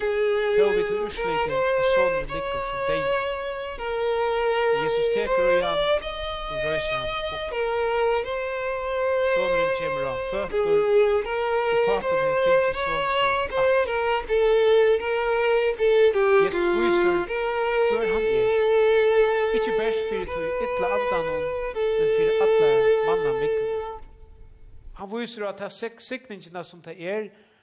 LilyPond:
\new Staff \with { instrumentName = "violin" } { \time 4/4 \tempo 4 = 80 gis'4. ais'8 c''4 cis''4~ | cis''4 ais'2 c''8 d''8 | dis''2 ais'4 c''4~ | c''2 gis'4 ais'4 |
c''4 cis''4 c''8 ais'8 a'4 | ais'4 a'8 g'8 f'4 ais'4 | a'2. b'4~ | b'4 a'2. | }